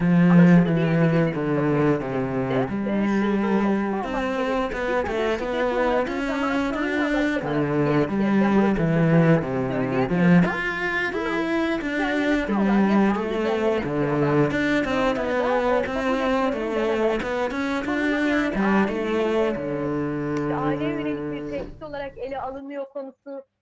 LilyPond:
\new Staff \with { instrumentName = "cello" } { \time 4/4 \tempo 4 = 89 f4 e4 d4 c4 | g2 c'4 b8 a8 | b4 cis'4 d'4 d4 | g4 e4 c4 f8 f'8~ |
f'8 e'4 d'4 g4 a8~ | a8 d4 d'8 c'8 b4 c'8~ | c'8 a4 b8 cis'8 d'4 g8 | a4 d2. | }